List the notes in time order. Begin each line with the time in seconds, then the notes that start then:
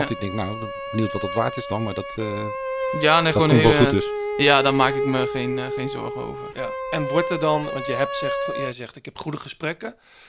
0.00 C#5
2.19 C5
3.26 G#4
6.56 C5
7.63 C#5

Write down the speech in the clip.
Ja. Ik denk, nou, benieuwd wat dat waard is dan. Maar dat, eh, ja, nee, dat gewoon komt wel heel, goed dus. Ja, daar maak ik me geen, geen zorgen over. Ja. En wordt er dan, want je hebt zegt, jij zegt ik heb goede gesprekken.